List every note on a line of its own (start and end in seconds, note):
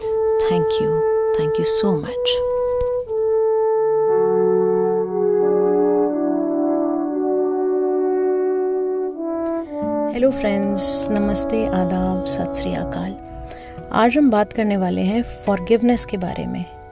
0.00 2.03 A4
2.05 3.06 B4
3.06 5.08 A4
5.08 6.10 G#4
6.12 7.11 E4
7.11 9.14 F#4
9.14 9.65 E4
9.65 10.16 D4
10.17 13.22 C#4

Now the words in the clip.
Thank you. Thank you so much. Hello friends नमस्ते आदाब सत श्री अकाल आज हम बात करने वाले हैं फॉरगिवनेस के बारे में।